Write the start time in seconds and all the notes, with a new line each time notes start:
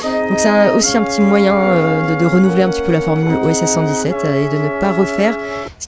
0.00 C4 D#4 G#4 D#5
0.82 C#4 F5
1.63 B3
2.44 A#3 A#4 F#5
3.28 C4 D#4 G#4
4.06 C#4 E5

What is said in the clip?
Donc c'est aussi un petit moyen de, renouveler un petit peu la formule OSS 117 euh, et de ne pas refaire ce